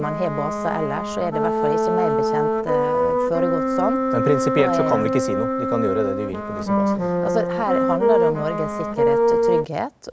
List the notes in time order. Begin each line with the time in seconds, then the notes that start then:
0.00 G#3
1.30 A3
2.65 B3
3.32 C4
6.32 G#3
6.65 G3
6.97 F3
7.65 C4
7.99 A#3
8.33 G#3
8.95 A#3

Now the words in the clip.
man har baser ellers, så er det i hvert fall ikke meg bekjent uh, foregått sånt. Men prinsipielt så kan vi ikke si noe. De kan gjøre det de vil på disse basene. Altså, her handler det om Norges sikkerhet trygghet,